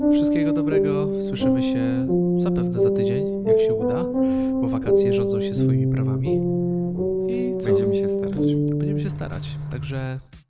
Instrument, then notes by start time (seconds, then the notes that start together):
tuba
0.00 D4
0.70 G3
1.40 C4
2.07 F3
2.76 G3
3.45 A3
3.80 B3
4.13 C4
4.86 G3
5.55 C3
6.25 F3
6.97 F#3
7.65 G3
8.36 D3